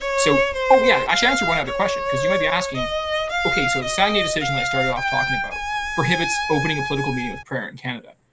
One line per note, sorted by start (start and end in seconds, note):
0.01 0.53 C#5
0.53 1.08 C5
1.09 1.64 F5
1.66 2.74 C#5
2.74 3.29 D#5
3.29 3.81 F5
3.81 4.36 D#5
4.40 4.95 F5
4.96 5.50 G5
5.50 7.43 G#5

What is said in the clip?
So oh yeah, I should answer one other question because you might be asking, okay, so the Saguenay decision that I started off talking about prohibits opening a political meeting with prayer in Canada.